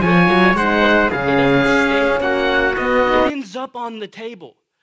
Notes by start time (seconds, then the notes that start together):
0.00 F3 F4 C#5 G#5
0.28 F#3
0.53 G#3 C5 F#5
0.59 D#4
1.10 C#3 C#4 G#4 F5
1.66 C#4
2.20 A#3 F#4 F#5
2.76 B3 D#5
3.05 D#4